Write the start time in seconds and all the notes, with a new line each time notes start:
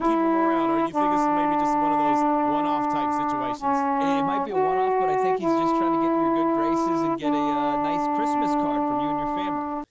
0.00 E4
0.90 D4
3.57 C#4
4.49 F#4
5.38 E4
7.18 D4